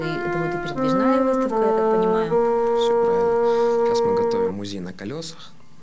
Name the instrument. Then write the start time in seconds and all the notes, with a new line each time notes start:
bassoon
0.00 F4
0.75 C4
1.49 A3
2.29 A#3